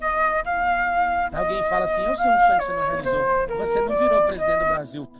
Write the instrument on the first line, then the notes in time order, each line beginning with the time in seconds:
flute
0.00 D#5
0.44 F5
1.32 D#5
2.17 F5
2.58 C#5
3.04 C5
3.48 A#4
3.89 D5
4.37 D#5